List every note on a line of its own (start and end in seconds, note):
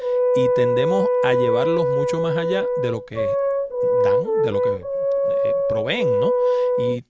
0.00 3.13 B4
3.13 3.68 C#5
3.70 4.24 B4
4.24 4.51 A4
4.51 4.78 B4
4.81 5.90 C#5
5.90 6.99 B4